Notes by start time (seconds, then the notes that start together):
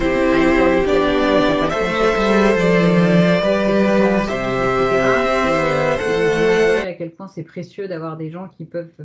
0.00 C4 E4 G4 C5
0.85 B3 D4 D5
1.69 A3 A4 C5 E5
2.16 G3
2.55 F3 D5
3.41 G3 G4 B4
4.27 C3 C5 E5
5.15 C4
5.56 B3
5.97 A3 A4 F#5